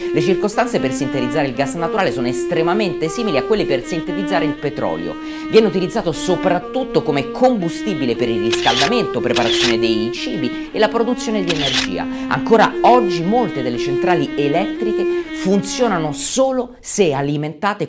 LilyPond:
\new Staff \with { instrumentName = "viola" } { \time 4/4 \tempo 4 = 118 f'4 ais8 c'8 d'4 c'8 ais8 | f'2 g'4 f'8 dis'8 | d'4 dis'2. | d'4 ais2 dis'4 |
f'4 g'4 f'2 | dis'4 cis'2 c'4~ | c'4 f'4 dis'4 f'4 | dis'4 f'4 dis'8 cis'4. | }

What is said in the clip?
Le circostanze per sintetizzare il gas naturale sono estremamente simili a quelle per sintetizzare il petrolio. Viene utilizzato soprattutto come combustibile per il riscaldamento, preparazione dei cibi e la produzione di energia. Ancora oggi molte delle centrali elettriche funzionano solo se alimentate